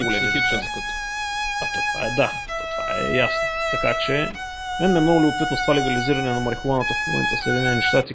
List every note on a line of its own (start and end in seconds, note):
0.00 0.61 F#5
0.61 2.47 G#5
2.47 4.33 E5
4.34 6.80 F#5
6.80 7.41 G#5
7.41 8.03 F#5